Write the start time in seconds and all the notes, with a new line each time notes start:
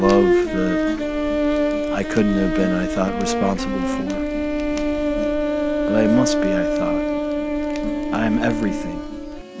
0.00 F4
0.46 D#4
0.98 D4
2.02 D#4
3.05 A#3
3.56 C4
4.05 D4